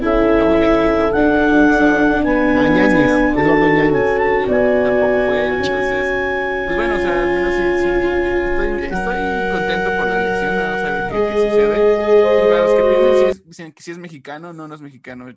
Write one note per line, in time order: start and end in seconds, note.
0.00 1.13 C#4
0.00 1.11 E4
0.00 2.24 A4
0.00 1.12 E5
1.12 3.91 D4
1.12 2.25 D4
1.12 2.23 F#5
2.23 3.35 B3
2.23 3.33 B4
2.23 3.34 G#5
3.33 6.67 F#4
3.33 4.44 A4
3.33 3.90 A5
3.91 4.46 C#4
3.91 4.17 G#5
4.17 4.45 A5
4.47 5.59 B3
4.47 5.57 D5
4.47 8.90 G#5
5.57 8.90 C#4
5.57 12.22 C#5
6.67 8.89 F4
8.90 11.11 F#3
8.90 11.13 A#4
8.90 11.10 F#5
11.10 13.32 G#3
11.10 12.80 G#4
11.10 13.32 D#5
12.22 13.32 C5
12.81 13.32 F#4